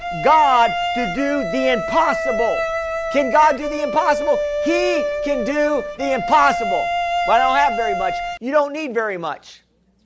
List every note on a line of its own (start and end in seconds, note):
0.00 1.17 F5
1.17 3.57 E5
3.61 5.98 D5
5.98 8.37 F5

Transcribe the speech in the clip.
God to do the impossible. Can God do the impossible? He can do the impossible. Well, I don't have very much. You don't need very much.